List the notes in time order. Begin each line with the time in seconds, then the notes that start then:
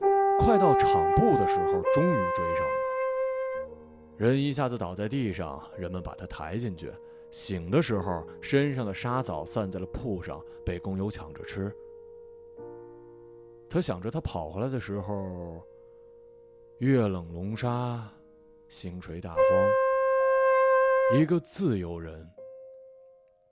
0.01 G4
1.83 C5
3.68 A#4
19.35 C5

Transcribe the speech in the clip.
快到场部的时候，终于追上了。人一下子倒在地上，人们把他抬进去。醒的时候，身上的沙枣散在了铺上，被工友抢着吃。他想着，他跑回来的时候，月冷龙沙，星垂大荒，一个自由人